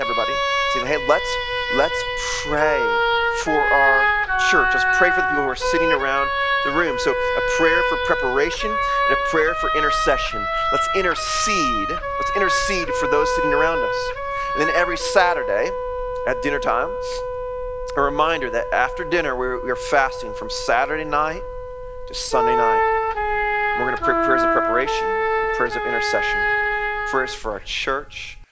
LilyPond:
\new Staff \with { instrumentName = "oboe" } { \time 4/4 \tempo 4 = 70 cis''4 b'2 ais'4 | gis'4 fis'4. b'8 cis''4 | b'2 cis''4 dis''4 | e''4 dis''4 cis''4 b'4~ |
b'8 cis''4 b'2~ b'8~ | b'1~ | b'2 a'4 gis'4 | e'4 a'4 gis'2 | }